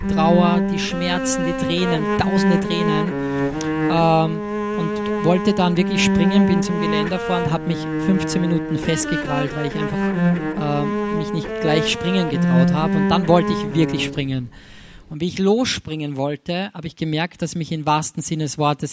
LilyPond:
\new Staff \with { instrumentName = "cello" } { \time 4/4 \tempo 4 = 136 g2 c'2 | ais8 gis8 g4 gis4 cis4 | dis4 gis2.~ | gis4 g2 gis4 |
ais4 dis2. | dis'8 d'8 c'8 ais8 gis8 g8 f8 dis8 | gis2 a4 ais4 | f4 g4 gis4 cis4 | }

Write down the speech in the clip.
Trauer, die Schmerzen, die Tränen, tausende Tränen. Ähm, und wollte dann wirklich springen, bin zum Geländer vor und habe mich 15 Minuten festgekrallt, weil ich einfach äh, mich nicht gleich springen getraut habe. Und dann wollte ich wirklich springen. Und wie ich losspringen wollte, habe ich gemerkt, dass mich im wahrsten Sinne des Wortes